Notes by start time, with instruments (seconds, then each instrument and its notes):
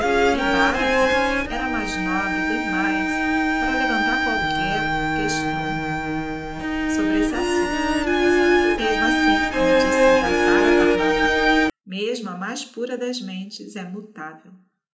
0.00 cello C#4, viola F4, violin G#4 F5
0.37 viola D#4, violin A#4 G5
0.73 cello C4, violin C5 G#5
1.11 cello C#4
1.44 cello D#4, violin A#4 G5
4.41 cello D#3
6.60 cello D#4
7.30 cello D4, viola F4, violin A#5
7.71 viola D#4
8.05 viola F4, violin G#5
8.78 cello D#4, viola D#4, violin G5
9.51 cello C4, violin C5 G#5
10.23 cello D4, viola F4, violin A#4
10.98 cello D#4, viola D#4, violin G5